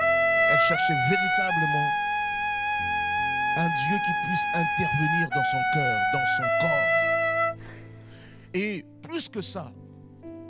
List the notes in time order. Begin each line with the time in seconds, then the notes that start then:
0.00 E5
0.74 F#5
1.48 G#5
5.31 F#5
6.41 E5